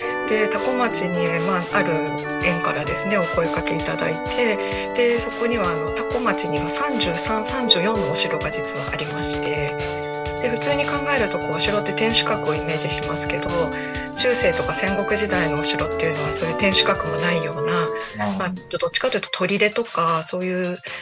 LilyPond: <<
  \new Staff \with { instrumentName = "trumpet" } { \time 4/4 \tempo 4 = 106 d''4 e''2 fis''4 | d''4 e''4 fis''2 | e''2. fis''4~ | fis''2 e''2 |
fis''1~ | fis''1~ | fis''4 g''2 fis''4 | e''4 d''2 cis''4 | }
  \new Staff \with { instrumentName = "horn" } { \time 4/4 fis'4 b'8 g'8 a'2~ | a'2. b'4~ | b'4 a'2.~ | a'4 b'2 a'4~ |
a'1~ | a'1~ | a'4 b'4 a'2~ | a'8 g'8 fis'4 b'4 a'4 | }
  \new Staff \with { instrumentName = "trombone" } { \time 4/4 d'2 cis'4 d'4 | fis'4 e'4 d'2~ | d'4 cis'2 d'4~ | d'2. cis'4 |
d'1~ | d'1~ | d'2 e'4 d'4 | cis'4 d'4 e'2 | }
  \new Staff \with { instrumentName = "tuba" } { \time 4/4 b8 a8 g8 e8 a4 d4 | d'4 cis'4 d'4 b4 | g4 a2 d'4~ | d'8 cis'8 b8 a8 g4 a4 |
d1~ | d2. d'4 | c'4 b4 cis'4 d'4 | a4 b8 a8 gis4 a4 | }
>>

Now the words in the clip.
でタコ町に、まあ、ある縁からですねお声かけいただいて でそこにはあのタコ町には3334のお城が実はありまして で普通に考えるとこうお城って天守閣をイメージしますけど中世とか戦国時代のお城っていうのはそういう天守閣もないような、まあ、どっちかというと砦とかそういう